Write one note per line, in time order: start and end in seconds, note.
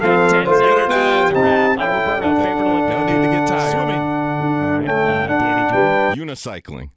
0.00 0.46 F3
0.00 0.45 C4
0.00 0.43 A4
0.00 0.44 F5
0.43 0.86 A3
0.43 1.33 F4
0.43 0.87 C5
0.43 0.89 C5
0.86 1.30 B3
0.86 1.79 G4
0.86 1.33 G5
1.33 1.77 C4
1.33 1.77 D#4
1.33 1.78 A5
1.77 2.21 C#4
1.77 2.19 E4
1.77 5.72 A4
1.77 2.21 G5
2.19 4.82 D4
2.19 3.08 D4
2.19 4.84 F#5
3.09 4.40 D3
4.40 4.83 D4
4.84 5.28 A3
4.84 5.27 C#4
4.84 5.28 G5
5.27 5.71 D4
5.27 6.14 D4
5.27 5.71 F#5
5.71 6.14 G3
5.71 6.14 B4
5.71 6.14 G5